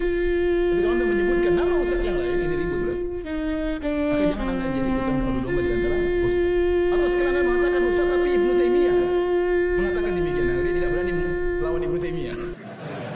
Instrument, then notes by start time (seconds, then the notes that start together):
viola
0.00 F4
3.24 D#4
3.82 D4
4.37 C4
5.46 F4